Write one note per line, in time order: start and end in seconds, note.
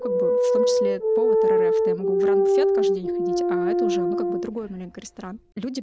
0.00 1.00 B4
1.00 1.99 A4
1.99 2.99 G4
3.02 4.52 F4